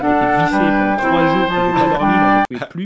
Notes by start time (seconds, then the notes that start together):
0.00 D4 A4 F#5
0.51 G3 B4 G5
0.97 C4 E4 C5
1.47 F3 F4 A5
1.69 E4
1.98 G3 D4 D5 G5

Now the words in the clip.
Elle était vissée pendant trois jours quand j'ai pas dormi. Là, j'en pouvais plus.